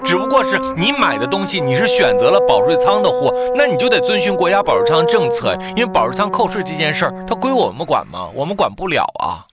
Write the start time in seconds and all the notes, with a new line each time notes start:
0.00 C4
0.76 C#4
1.53 B3
4.67 A#3
5.41 F#3